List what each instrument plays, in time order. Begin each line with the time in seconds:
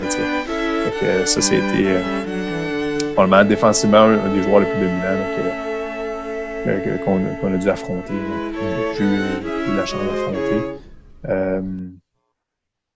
0.00 cello B3, viola D4, violin B4 G5
0.46 cello C#4, viola E4, violin A4 E5
0.91 cello D4, viola D4, violin F#5
1.36 cello G3, violin B4 G5
1.83 cello A3, viola C#4, violin A4 E5
2.02 cello G3
2.25 cello F#3, viola D4, violin F#5
2.49 cello E3
2.70 cello D3
3.15 cello A3, viola C#4, violin E5
8.07 cello G#3, viola E4, violin B4
8.52 cello A3, violin A4 C#5
8.96 cello B3, viola D#4, violin F#5
9.19 cello C4
9.41 cello C#4, viola E4, violin G#4 E5
9.65 violin C#5
9.88 cello G#3, viola F#4, violin D#5
10.10 violin C5
10.32 cello C#3, viola E4, violin G#4 C#5